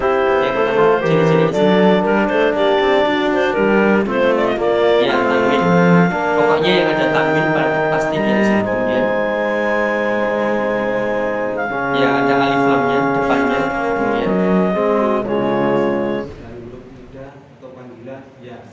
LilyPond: <<
  \new Staff \with { instrumentName = "clarinet" } { \time 4/4 \tempo 4 = 118 c''2. d''4 | ais'8 c''8 d''4. c''8 ais'4 | c''8 d''16 dis''16 d''4 f''2~ | f''4 g''2. |
ais''4 gis''2.~ | gis''2~ gis''8. f''4~ f''16~ | f''1 | dis''2 cis''2 | }
  \new Staff \with { instrumentName = "horn" } { \time 4/4 g'4 a'4 ais'4 a'4 | ais'8 a'8 g'4 fis'4 g'4 | f'2. a'4 | ais'1~ |
ais'4 c''2.~ | c''2. gis'4~ | gis'2. ais'4~ | ais'4 gis'8 fis'8 f'2 | }
  \new Staff \with { instrumentName = "trombone" } { \time 4/4 e'4. f'8 g'4 d'4~ | d'1 | c'4 ais4 c'2 | d'4 dis'2.~ |
dis'1~ | dis'2. cis'4~ | cis'1~ | cis'4 c'4 gis2 | }
  \new Staff \with { instrumentName = "cello" } { \time 4/4 c'8 b8 a4 e4 fis4 | g8 a8 ais8 c'8 d'4 g4 | a4 ais4 a4 f4 | ais4 dis2. |
g4 gis2.~ | gis2. cis4~ | cis2 cis'8 c'8 ais8 gis8 | fis4 gis4 cis2 | }
>>